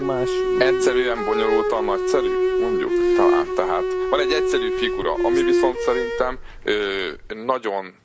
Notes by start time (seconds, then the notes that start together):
0.00 F#4
1.16 G#4
1.74 F#4
2.88 F4
3.45 F#4
5.15 F4
5.74 A#4